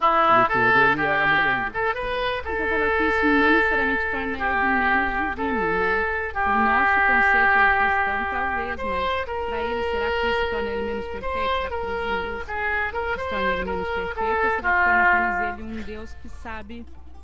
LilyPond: \new Staff \with { instrumentName = "oboe" } { \time 4/4 \tempo 4 = 123 e'4 a'4 g'4. a'8 | b'4 a'2.~ | a'4 g'2 a'4~ | a'4 g'2.~ |
g'2 c''4 ais'4~ | ais'2. c''4 | ais'4. gis'4 ais'8 c''4 | ais'4 a'4 f'2 | }